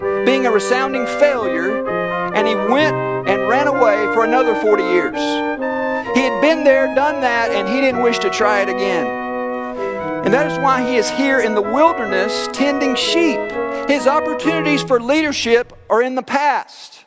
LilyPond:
<<
  \new Staff \with { instrumentName = "trumpet" } { \time 4/4 \tempo 4 = 129 d''2 f''4 dis''8 d''8 | dis''4 d''4 c''4 dis''4 | f''4 g''4 f''4 g''4 | a''4 ais''4 gis''2 |
fis''4 e''4 dis''2~ | dis''4 e''8 fis''8 g''4 fis''4~ | fis''4 e''2 dis''4 | e''2 dis''4 cis''4 | }
  \new Staff \with { instrumentName = "horn" } { \time 4/4 b'2 d''4 c''4~ | c''4 b'4 g'4 c''4~ | c''8 ais'4. a'4 ais'4 | c''4 cis''4 dis''4 cis''4~ |
cis''4 ais'4 b'2~ | b'1~ | b'4. ais'8 b'2~ | b'4 cis''4 b'2 | }
  \new Staff \with { instrumentName = "trombone" } { \time 4/4 g'1 | gis'8 f'8 d'8 dis'16 f'16 dis'4 g'4 | f'4 dis'8 d'8 c'4 d'4 | dis'4 f'4 dis'4 e'4 |
cis'4 fis'2.~ | fis'4 e'2 dis'4~ | dis'4 e'8 fis'8 gis'4 fis'4 | e'8 dis'8 cis'4 dis'4 gis'4 | }
  \new Staff \with { instrumentName = "tuba" } { \time 4/4 g2 b4 c'4 | f4 g4 c4 c'4 | d'4 dis'2 d'4 | c'4 ais4 c'4 cis'4 |
ais4 fis4 b2~ | b4 g8 dis8 e4 b4~ | b4 cis'4 b4. ais8 | gis4 ais4 b4 e4 | }
>>